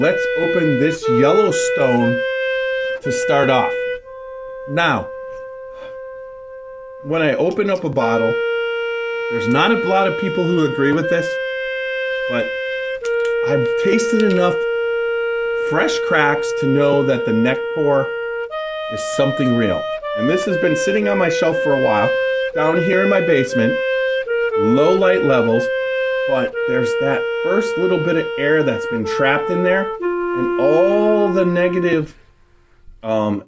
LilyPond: \new Staff \with { instrumentName = "clarinet" } { \time 4/4 \tempo 4 = 60 b'4 a'8 b'8 c''4 b'4 | c''1 | ais'2. c''4~ | c''4 ais'2.~ |
ais'2~ ais'8 dis''4. | d''8 c''8 b'8 c''4 b'4 c''8~ | c''16 ais'16 a'8 ais'8 c''4 ais'4.~ | ais'4 a'4 f'2 | }